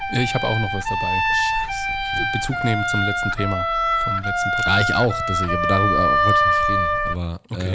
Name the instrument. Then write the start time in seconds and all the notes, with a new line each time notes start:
oboe
0.00 G5
0.85 A5
1.67 G5
2.50 F5
3.36 E5
4.22 F5
5.09 E5
5.47 D5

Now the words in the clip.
Ja, Ich habe auch noch was dabei. Scheiße, okay. Bezug nehmen zum letzten Thema vom letzten Podcast. Ja, ich auch, deswegen, aber darüber wollte ich nicht reden. Aber Okay.